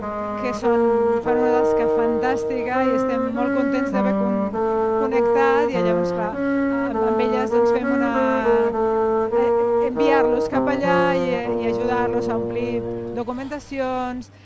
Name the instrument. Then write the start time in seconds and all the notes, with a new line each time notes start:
bassoon
0.00 G#3
0.61 A#3
1.23 D#3
2.71 C4
3.33 C#4
3.91 G3
4.52 A3
5.10 A#3
5.72 F3
6.31 C#4
6.92 A3
7.49 A#3
7.81 C#4
8.12 C4
8.43 A#3
8.71 A3
9.30 A#3
9.94 D#3
10.50 C3
10.82 F3
11.42 A#2